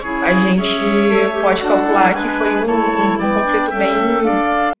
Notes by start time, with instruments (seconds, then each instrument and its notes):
0.00 bassoon C#3, clarinet E4, oboe G#4, flute C#5
0.56 bassoon C#4, clarinet G#4, oboe C#5, flute E5
1.08 bassoon A3, clarinet A4
1.33 clarinet G4
1.57 bassoon D4, clarinet F#4, oboe A4, flute F#5
1.85 clarinet E4
2.13 bassoon G#3, clarinet D4, oboe B4, flute G#5
2.65 bassoon A3, clarinet E4, oboe C#5, flute A5
3.18 bassoon B3, oboe D5, flute G5
3.43 clarinet D4
3.70 bassoon C#4, clarinet A4, oboe E5
4.23 bassoon D4, oboe D5, flute F5